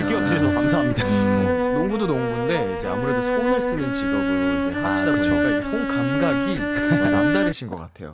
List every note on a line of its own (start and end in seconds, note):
0.00 0.94 D4
0.98 1.89 B3
1.89 2.83 A#3
2.83 3.77 B3
3.78 4.72 C#4
4.72 5.62 D4
5.62 6.55 C#4
6.58 7.52 D4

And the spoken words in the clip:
얘기해 주셔서 감사합니다. 음, 어, 농구도 농구인데 이제 아무래도 손을 쓰는 직업으로 이제 하시다 아. 보니까 이게 손 감각이 남다르신 것 같아요.